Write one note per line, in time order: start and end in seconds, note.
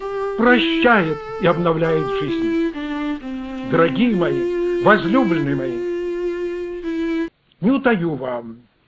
0.00 0.46 G4
0.47 0.89 E4
0.89 1.80 A4
1.83 2.27 G4
2.27 2.72 E4
2.73 3.19 D4
3.20 4.10 C4
4.10 5.01 F4
5.01 5.46 E4
5.47 6.83 F4
6.83 7.28 E4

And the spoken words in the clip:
прощает и обновляет жизнь. Дорогие мои, возлюбленные мои, не утаю вам,